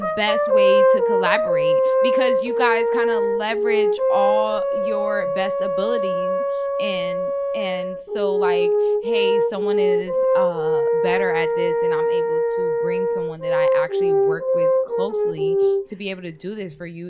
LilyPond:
\new Staff \with { instrumentName = "horn" } { \time 4/4 \tempo 4 = 121 dis''8 d''8 c''4 ais'8 dis''8 c''4~ | c''4 ais'2 gis'4 | c''4 cis''2.~ | cis''1~ |
cis''16 gis'2 ais'4 gis'8.~ | gis'16 c''4 ais'2~ ais'8.~ | ais'2. c''4 | g'4 c''4 ais'8 gis'8 g'4 | }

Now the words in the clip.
best way to collaborate because you guys kind of leverage all your best abilities and and so like hey someone is uh better at this and i'm able to bring someone that i actually work with closely to be able to do this for you